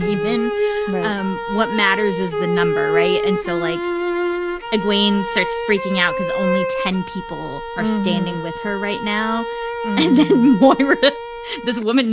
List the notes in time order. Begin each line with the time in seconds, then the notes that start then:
0.00 G#4
1.16 A#4
2.31 G#4
3.44 F4
4.60 A#4
5.75 C5
6.91 A#4